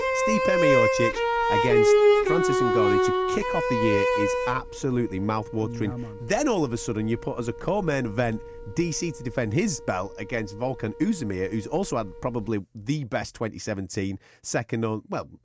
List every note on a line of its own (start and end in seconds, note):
0.00 1.13 C5
1.14 1.69 A#4
1.69 2.26 G#4
2.26 3.39 F#4
3.41 4.53 B4
4.53 12.46 A#4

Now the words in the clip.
Stipe Miocic against Francis Ngannou to kick off the year is absolutely mouth-watering. Yeah, then all of a sudden you put as a co-main event DC to defend his belt against Volkan Oezdemir, who's also had probably the best 2017, second on well